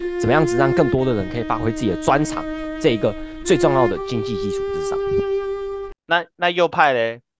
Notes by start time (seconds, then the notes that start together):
0.00 F4
0.99 D#4
3.44 F4
3.94 G4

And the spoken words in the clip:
怎么样子让更多的人可以发挥自己的专长？这一个最重要的经济基础之上。那那右派嘞，